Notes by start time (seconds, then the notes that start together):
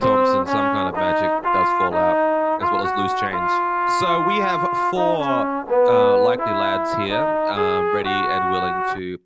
0.00 C4
0.46 C#4
0.95 D#4
1.43 F4
1.91 D#4
2.60 F4
2.83 F#4
3.32 F4
4.96 D#4
5.18 C#4
5.69 B3
6.38 E4
7.10 D#4
7.56 G#4
8.04 F#4